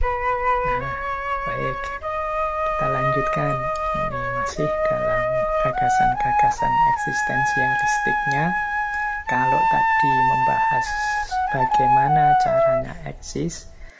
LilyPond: \new Staff \with { instrumentName = "flute" } { \time 4/4 \tempo 4 = 149 b'2 cis''2~ | cis''4 dis''2.~ | dis''2~ dis''16 cis''4 dis''8.~ | dis''2~ dis''16 fis''4 gis''8.~ |
gis''16 ais''4 gis''2~ gis''8.~ | gis''2. a''4~ | a''2. gis''4 | fis''8 gis''16 a''16 gis''4 fis''4 e''4 | }